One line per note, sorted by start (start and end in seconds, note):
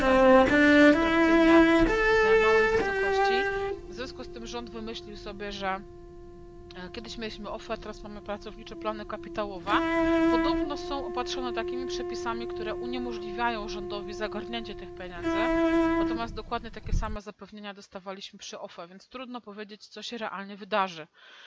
0.00 0.46 C4
0.50 0.94 D4
0.94 1.86 E4
1.86 2.79 A4
2.80 3.70 G4
3.70 9.70 F4
9.70 10.62 E4
10.62 15.23 F4
15.23 16.15 E4